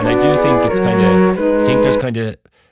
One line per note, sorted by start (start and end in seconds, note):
0.00 0.69 B3
0.00 0.33 D4
0.00 0.34 F#4
0.00 0.69 D5
0.34 0.70 E4
0.34 0.66 G#4
0.66 1.35 F#3
0.66 1.36 F#4
0.66 1.32 A#4
0.66 1.35 C#5
1.35 2.01 G#3
1.35 2.01 D#4
1.35 2.01 B4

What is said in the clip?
And I do think it's kind of, I think there's kind of.